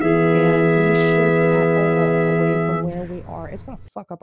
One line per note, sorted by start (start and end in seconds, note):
0.00 2.88 E3
0.00 2.88 B3
0.00 2.88 G#4
0.00 2.87 E5